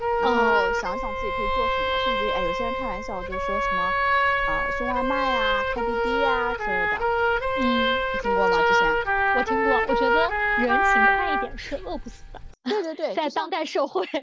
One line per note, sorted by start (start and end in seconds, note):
0.00 0.82 A#4
0.85 3.30 C5
3.30 4.94 C#5
4.94 5.76 C5
5.76 6.58 A#4
6.59 6.99 G#4
6.99 7.40 A#4
7.40 8.22 C5
8.23 9.05 A#4
9.05 9.46 G4
9.46 9.87 A4
9.87 10.28 A#4
10.29 10.67 G#4
10.67 11.49 G4